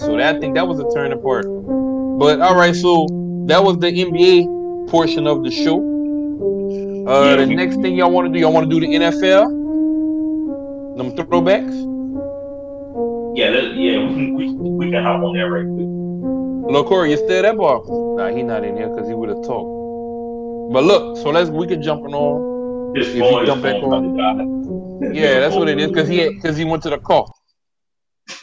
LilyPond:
\new Staff \with { instrumentName = "tuba" } { \time 4/4 \tempo 4 = 73 d'8 c'8 ais8 g8 c'4 f4~ | f4 f'4 e'8. d'4 g16~ | g8. c'2 d'4 dis'16~ | dis'8. cis'4 c'4 cis'4 ais16~ |
ais8. c'4 f2 c'16~ | c'16 ais8 a4 ais2~ ais16~ | ais2. b4~ | b4 c'4 fis4 g4 | }